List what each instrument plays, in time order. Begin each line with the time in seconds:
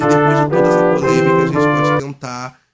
0.00 tuba D3, trombone D4, horn F4, trumpet A4
0.25 horn E4
0.50 tuba F3, trombone B3, horn D4, trumpet G4
1.00 tuba E3, trombone C4, horn G4, trumpet C5
1.52 tuba D3, trombone F4, horn A4, trumpet D5
1.79 horn B4